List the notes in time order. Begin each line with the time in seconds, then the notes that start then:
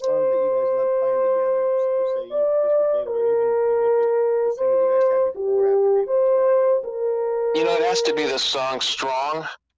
0.00 C5
2.30 D5
3.06 A#4
4.57 C5
5.35 G4
6.06 C5
6.84 A#4